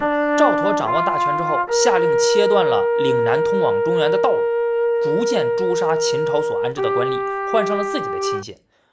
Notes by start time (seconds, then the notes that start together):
0.00 D4
0.85 F4
1.67 A#4
6.76 G4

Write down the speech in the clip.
赵佗掌握大权之后，下令切断了岭南通往中原的道路，逐渐诛杀秦朝所安置的官吏，换上了自己的亲信。